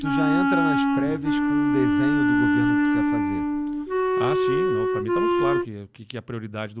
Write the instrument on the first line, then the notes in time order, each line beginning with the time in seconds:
clarinet
0.00 C#4
1.22 D4
3.86 F#4
5.04 F4